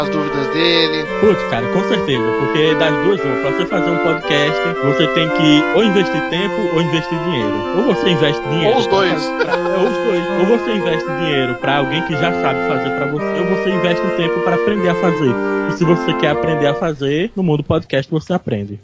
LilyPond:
<<
  \new Staff \with { instrumentName = "trumpet" } { \time 4/4 \tempo 4 = 114 d''1 | cis''4 d''4 e''4 f''4 | g''8 f''8 e''4 f''4 g''4 | a''2. g''4~ |
g''2 gis''2~ | gis''4 g''8 f''8 g''4 f''4~ | f''4 dis''2 d''4 | c''4 ais'4 c''4 d''4 | }
  \new Staff \with { instrumentName = "violin" } { \time 4/4 ais'2 c''4 ais'4 | a'2 g'4 f'4 | d''4 c''4. b'8 c''4~ | c''2 d''2 |
c''1~ | c''2~ c''8 ais'8 a'4~ | a'4 ais'4 c''4 ais'4 | a'4 g'4 f'2 | }
  \new Staff \with { instrumentName = "clarinet" } { \time 4/4 g'2 a'4 g'4 | e'4 d'4 a'8 e'8 a'4 | g'2 f'4 e'4 | f'1~ |
f'4 e'4 f'2~ | f'2 e'4 c'4~ | c'4 g'4 f'2~ | f'8 dis'8 d'4 c'4 ais4 | }
  \new Staff \with { instrumentName = "bassoon" } { \time 4/4 g8 a8 ais4 fis4 g4 | a4 b4 cis'4 d'4 | b4 c'4 d'4 c'4 | f4 f'8 e'8 d'8 c'8 ais4 |
a8 ais8 c'4 f4. g8 | gis8 ais8 c'4 c4 f4~ | f4 g4 a4 ais4 | f4 g4 a4 ais4 | }
>>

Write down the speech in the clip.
as dúvidas dele. Putz, cara, com certeza, porque das duas uma, para você fazer um podcast, você tem que ou investir tempo ou investir dinheiro. Ou você investe dinheiro. Ou os dois. Pra, é os dois. Ou você investe dinheiro para alguém que já sabe fazer para você, ou você investe um tempo para aprender a fazer. E se você quer aprender a fazer, no mundo podcast você aprende.